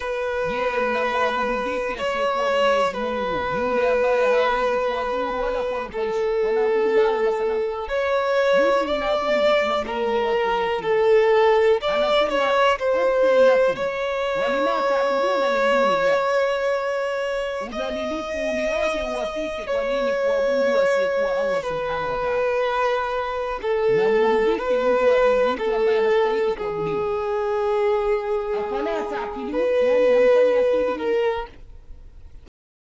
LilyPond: \new Staff \with { instrumentName = "violin" } { \time 4/4 \tempo 4 = 61 b'2 cis''4 b'4~ | b'2 a'2 | cis''4 d''4 ais'4 a'4 | d''8 cis''8 c''4 cis''2~ |
cis''2 dis''2 | cis''2 b'2 | a'4 b'4 a'4 gis'4~ | gis'2 b'4. ais'8 | }